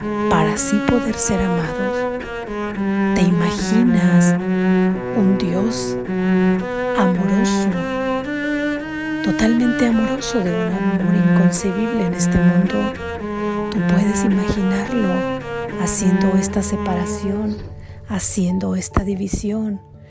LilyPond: \new Staff \with { instrumentName = "cello" } { \time 4/4 \tempo 4 = 109 gis4 cis'4 ais4 b4 | ais8 gis8 g4 gis8 fis8 f4 | fis4 b,2 fis4 | b4 g4 c'4 d'4 |
dis'4. d'8 c'8 ais8 a8 g8 | f4 ais4 f4 c'8 ais8 | gis4 f8 g8 gis8 ais8 c'4 | ais8 gis8 g4 gis2 | }